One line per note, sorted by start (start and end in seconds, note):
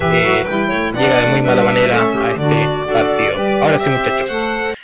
0.00 0.22 E3
0.00 0.22 G4
0.00 0.69 B4
0.00 0.44 E5
0.22 0.46 F#3
0.22 0.46 F#4
0.44 0.70 G3
0.44 0.94 E4
0.44 0.91 G5
0.69 0.94 A3
0.69 0.92 C#5
0.94 1.21 B3
0.94 1.89 D4
0.94 1.42 D5
0.94 1.42 F#5
1.23 1.43 A3
1.42 1.90 G3
1.42 1.90 B4
1.42 2.37 E5
1.89 2.36 A3
1.89 2.37 C#4
1.89 2.14 A4
2.14 2.37 G4
2.36 2.84 D3
2.36 2.84 D4
2.36 2.87 F#4
2.36 3.78 D5
2.84 3.34 D4
2.84 3.32 F#4
2.84 3.33 A4
3.33 3.81 G3
3.33 4.29 G4
3.33 3.80 B4
3.78 4.29 C4
3.78 4.74 C5
3.78 4.26 E5
4.27 4.74 A3
4.27 4.74 A4
4.27 4.74 F#5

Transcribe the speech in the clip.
Eh, llega de muy mala manera a este partido. Ahora sí, muchachos.